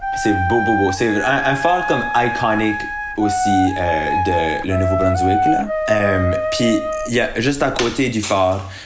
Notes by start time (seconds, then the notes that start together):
0.00 G5
0.95 G#5
3.17 F#5
3.66 G#5
4.68 E5
5.14 F#5
5.65 D#5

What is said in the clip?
C'est beau, beau, beau. C'est un, un phare comme iconique aussi euh, de le Nouveau-Brunswick. Euh, Puis, juste à côté du phare,